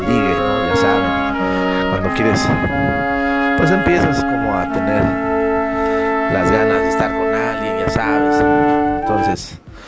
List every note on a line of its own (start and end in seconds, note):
0.00 0.34 C#4
0.00 0.65 G#4
0.00 1.33 C#5
0.00 1.33 F5
0.36 0.68 C4
0.65 1.01 A#3
0.65 1.99 C#4
1.01 1.35 G#3
1.33 2.02 F#3
1.33 1.99 A#4
1.33 2.68 D#5
2.02 2.65 G#3
2.02 2.67 C4
2.02 4.68 G#4
2.65 4.65 C#3
2.65 8.00 C#4
2.65 4.69 F5
4.68 8.01 A3
4.68 9.34 A4
4.68 8.02 E5
8.00 9.34 D3
8.00 9.00 D4
8.00 9.01 F#5
9.01 9.34 E4
9.01 9.34 G5